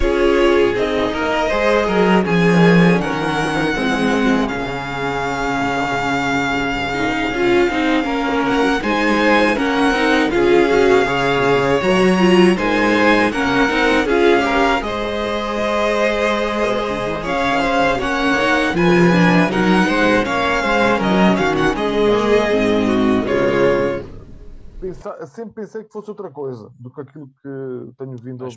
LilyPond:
<<
  \new Staff \with { instrumentName = "violin" } { \time 4/4 \tempo 4 = 80 cis''4 dis''2 gis''4 | fis''2 f''2~ | f''2.~ f''16 fis''8 gis''16~ | gis''8. fis''4 f''2 ais''16~ |
ais''8. gis''4 fis''4 f''4 dis''16~ | dis''2. f''4 | fis''4 gis''4 fis''4 f''4 | dis''8 f''16 fis''16 dis''2 cis''4 | }
  \new Staff \with { instrumentName = "violin" } { \time 4/4 gis'4. ais'8 c''8 ais'8 gis'4 | ais'4 gis'2.~ | gis'2~ gis'8. ais'4 c''16~ | c''8. ais'4 gis'4 cis''4~ cis''16~ |
cis''8. c''4 ais'4 gis'8 ais'8 c''16~ | c''2. cis''8 c''8 | cis''4 b'4 ais'8 c''8 cis''8 c''8 | ais'8 fis'8 gis'4. fis'8 f'4 | }
  \new Staff \with { instrumentName = "viola" } { \time 4/4 f'4 dis'4 gis'4 cis'4~ | cis'4 c'4 cis'2~ | cis'4~ cis'16 dis'8 f'8 dis'8 cis'4 dis'16~ | dis'8. cis'8 dis'8 f'8 fis'8 gis'4 fis'16~ |
fis'16 f'8 dis'4 cis'8 dis'8 f'8 g'8 gis'16~ | gis'1 | cis'8 dis'8 f'8 d'8 dis'4 cis'4~ | cis'4. ais8 c'4 gis4 | }
  \new Staff \with { instrumentName = "cello" } { \time 4/4 cis'4 c'8 ais8 gis8 fis8 f4 | dis4 gis4 cis2~ | cis4.~ cis16 cis'8 c'8 ais4 gis16~ | gis8. ais8 c'8 cis'4 cis4 fis16~ |
fis8. gis4 ais8 c'8 cis'4 gis16~ | gis2. cis'4 | ais4 f4 fis8 gis8 ais8 gis8 | fis8 dis8 gis4 gis,4 cis4 | }
>>